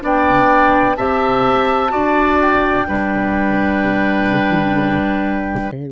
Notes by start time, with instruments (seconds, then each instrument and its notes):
0.00 bassoon B3, clarinet D4, oboe D5, flute G5
0.95 bassoon C4, clarinet G4, oboe E5, flute A5
1.88 bassoon D4, clarinet F#4, oboe D5
2.40 flute G5
2.86 bassoon G3, clarinet D4, oboe B4